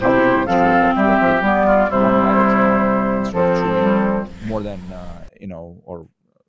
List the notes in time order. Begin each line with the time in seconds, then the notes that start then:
0.00 C3 E4 G4 C5
0.46 F3 C4 A4 F5
0.95 G3 G4 E5
1.20 F3
1.41 G3 B3 D5
1.66 F4
1.89 C3 G3 E4 C5
3.32 F3 C4 A4
3.79 G3